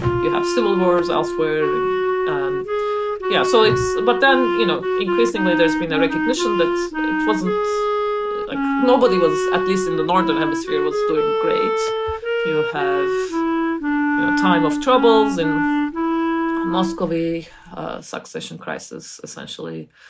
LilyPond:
\new Staff \with { instrumentName = "clarinet" } { \time 4/4 \tempo 4 = 113 f'2. fis'4~ | fis'4 gis'4 fis'2 | f'4 fis'8 f'8 dis'4 cis'8 dis'8 | f'4 dis'4 gis'2 |
cis'4 fis'2 e'4 | fis'8 gis'8 a'2 ais'4 | fis'4 e'4 d'2 | cis'4 d'4 e'2 | }